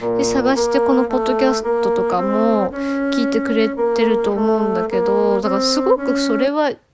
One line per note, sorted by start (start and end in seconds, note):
0.00 0.54 A#2
0.55 1.08 A#3
1.08 1.62 A3
1.63 2.16 A#3
2.16 2.70 C4
2.70 3.76 C#4
3.76 4.30 A#3
4.35 4.89 A3
4.90 5.42 A#3
5.42 5.96 C4
5.96 6.48 C#4